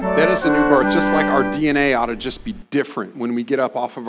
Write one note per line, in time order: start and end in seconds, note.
0.00 0.41 F#3
0.00 0.42 A3
0.00 0.40 A4
0.00 0.40 D5
0.40 0.81 D3
0.40 1.62 D4
0.40 0.80 F#4
0.40 0.80 C5
0.81 1.61 G3
0.81 1.62 G4
0.81 1.61 B4